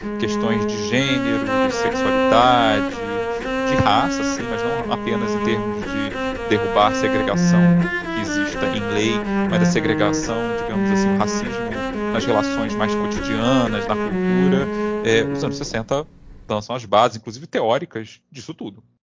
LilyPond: \new Staff \with { instrumentName = "cello" } { \time 4/4 \tempo 4 = 123 gis2 cis'4 c'8 ais8 | c'4 cis'4 ais4 c'4 | cis'4 ais4 gis2 | cis'8 c'8 ais4 c'4 f4 |
f'8 e'8 d'8 c'8 ais8 gis8 g8 f8 | dis4 ais4 g4 gis8 ais8 | c'8 gis8 cis'4 gis4 cis'8 c'8 | ais8 gis8 fis4 gis4 cis4 | }